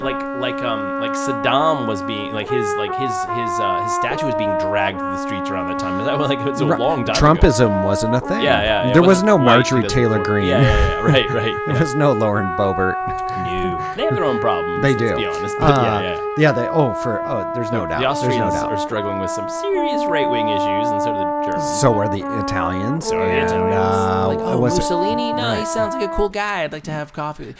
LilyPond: \new Staff \with { instrumentName = "trombone" } { \time 4/4 \tempo 4 = 73 cis'2. gis'8 fis'8 | f'4 dis'4 cis'2~ | cis'4 dis'4 cis'8 dis'8 e'4 | gis'2. fis'4~ |
fis'4 gis'2. | e'2 d'4 e'4 | d'2. cis'4 | a2 d'4 e'4 | }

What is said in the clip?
Like, like, like, um, like Saddam was being like his, like his, his, uh, his statue was being dragged through the streets around that time. Is that like it was a long time? ago. Trumpism wasn't a thing. Yeah, yeah. There was no Marjorie Taylor Greene. Yeah, yeah, yeah. Right, right. There was no Lauren Boebert. No, they have their own problems. They let's do. Be honest, but Uh, yeah, yeah. Yeah, they. Oh, for oh, there's no doubt. The Austrians no doubt. are struggling with some serious right wing issues, and so do the Germans. so are the Italians. So are the Italians. Uh, like, oh, was it- Mussolini? No, he sounds like a cool guy. I'd like to have coffee.